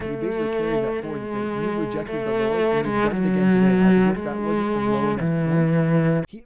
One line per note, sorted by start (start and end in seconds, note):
0.00 1.03 A3
1.03 2.06 G#3
2.07 2.84 A3
2.84 3.10 G#3
3.11 4.14 F#3
4.15 5.18 G#3
5.19 6.23 E3